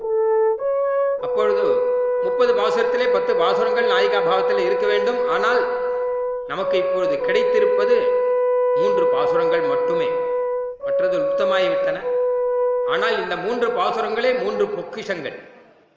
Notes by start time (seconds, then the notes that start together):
0.00 A4
0.58 C#5
1.19 B4
6.60 C#5
7.19 B4
10.80 C#5
12.01 B4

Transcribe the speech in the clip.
அப்பொழுது முப்பது பாசுரத்திலே பத்து பாசுரங்கள் நாயிகா பாவத்தில் இருக்க வேண்டும். ஆனால் நமக்கு இப்பொழுது கிடைத்திருப்பது மூன்று பாசுரங்கள் மட்டுமே. மற்றது லுப்தமாகிவிட்டன ஆனால் இந்த மூன்று பாசுரங்களே மூன்று பொக்கிஷங்கள்.